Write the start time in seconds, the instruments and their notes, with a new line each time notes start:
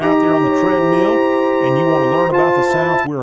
0.00 tuba D#4, trombone G4, horn D#5, trumpet A#5
0.40 horn C#5
0.75 tuba E4, horn C5
2.31 trombone F4, tuba F4, trumpet A5
2.68 trombone E4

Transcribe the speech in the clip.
out there on the treadmill and you want to learn about the South. We're